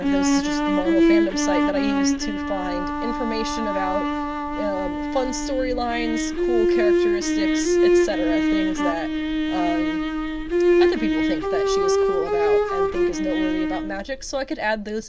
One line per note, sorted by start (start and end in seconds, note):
0.01 0.43 C#4
0.43 0.84 D4
0.84 1.28 E4
1.32 1.73 D4
1.73 2.17 C#4
2.20 5.90 D4
5.90 6.34 D#4
6.36 7.21 F4
7.21 7.64 D#4
7.64 8.08 F4
8.09 8.75 D#4
8.76 8.94 D4
8.94 10.48 D#4
10.50 10.94 F4
10.95 11.39 D#4
11.41 12.26 G4
12.26 12.68 G#4
12.68 12.90 G4
12.94 13.11 F4
13.11 13.99 D#4